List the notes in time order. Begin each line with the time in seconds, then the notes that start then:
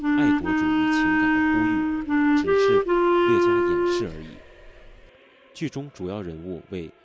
0.00 D4
0.42 D#4
2.06 D4
2.44 G4
2.85 F4